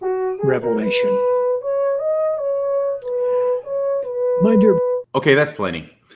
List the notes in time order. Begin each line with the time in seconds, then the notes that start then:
0.01 F#4
0.38 G#4
0.62 A#4
0.81 B4
1.61 C#5
1.98 D#5
2.38 C#5
3.01 B4
3.63 C#5
4.03 B4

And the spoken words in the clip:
revelation. My dear. Okay, that's plenty.